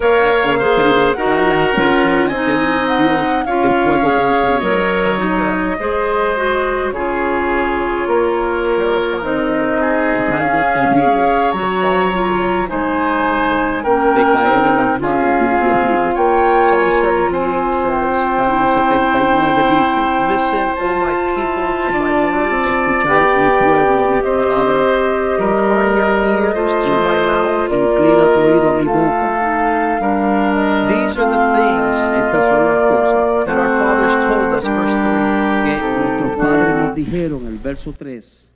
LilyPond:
<<
  \new Staff \with { instrumentName = "flute" } { \time 4/4 \tempo 4 = 52 f''4 fis''4 gis''8 fis''8 f''4 | dis''2 cis''2 | dis''4 f''4 ais''4 gis''4 | g''4 f''4 g''8 gis''16 ais''16 gis''8 g''8~ |
g''2 a''2 | g''4 dis''2. | d''8 dis''8 f''4. dis''8 f''8 dis''8 | d''4 c''4 ais'4 a'4 | }
  \new Staff \with { instrumentName = "oboe" } { \time 4/4 cis''8 c''8 ais'4 dis''4 cis''4~ | cis''4 c''4 gis'4 ais'4~ | ais'8 gis'4 cis''4. c''4 | ais'4 gis'4 cis''4 c''4~ |
c''2. d''4~ | d''4 c''4 ais'4 c''4 | ais'4 a'4 ais'4 f'4~ | f'4 fis'4 g'4. fis'8 | }
  \new Staff \with { instrumentName = "clarinet" } { \time 4/4 ais'8 gis'8 fis'8 f'8 dis'4 f'8 gis'8 | ais'8 dis'8 gis'8 fis'8 f'2 | dis'4 cis'8 gis'8 fis'8 f'8 dis'4 | cis'8 dis'8 f'2. |
e'2 f'2 | g'2. f'4~ | f'4. dis'8 d'4 c'4 | ais4 c'4 d'4 dis'8 d'16 c'16 | }
  \new Staff \with { instrumentName = "bassoon" } { \time 4/4 ais4 dis'8 cis'8 c'4 cis'4 | fis4 gis4 cis4 ais4 | c'4 cis'4 fis4 gis4 | ais8 c'8 cis'8 c'8 ais4 c'4~ |
c'2 f'8 e'8 d'8 c'8 | b4 c'4 g4 a4 | ais4 a4 g4 a4 | ais4 a4 g4 c8 d8 | }
>>